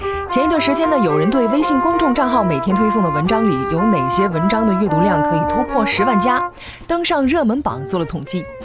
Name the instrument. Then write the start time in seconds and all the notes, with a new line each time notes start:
trombone
0.00 G4
0.28 F4
0.55 E4
0.82 F4
1.08 G4
1.32 E4
1.61 F4
2.14 E4
2.71 F4
3.26 G4
3.77 F4
4.31 E4
4.88 D4
5.67 C#4
5.97 F4